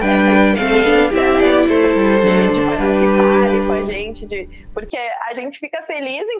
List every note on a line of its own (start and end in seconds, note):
0.00 0.56 G3
0.00 0.57 D4
0.00 0.56 B4
0.00 0.55 G5
0.55 0.83 A3
0.55 0.85 C4
0.55 1.09 A4
0.55 1.10 F5
0.83 1.10 B3
0.83 1.10 D4
1.09 1.40 C4
1.09 2.21 E4
1.09 1.64 G4
1.09 1.39 E5
1.39 1.68 B3
1.39 1.67 D5
1.68 1.95 A3
1.68 2.79 A4
1.68 2.78 C5
1.95 2.22 G3
2.21 2.49 F#3
2.21 3.86 D4
2.50 2.77 D3
2.78 3.88 G3
2.78 3.90 G4
2.78 3.88 B4